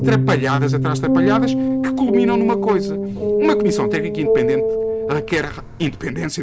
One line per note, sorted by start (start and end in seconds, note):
0.00 1.04 C3
1.04 2.06 C4
2.06 3.11 G3
3.19 4.22 G#3
4.22 5.28 A3